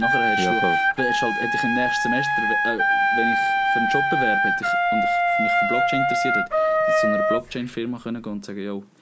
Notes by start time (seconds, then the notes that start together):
0.00 G5
0.96 G#5
2.78 G5
4.62 F5
6.50 D#5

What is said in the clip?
Nachher hättest Ja, du, hättest halt, hätte ich im nächsten Semester, äh, wenn ich für einen Job bewerbe hätte ich, und ich mich für Blockchain interessiert hätte, zu einer Blockchain-Firma können gehen und sagen, yo,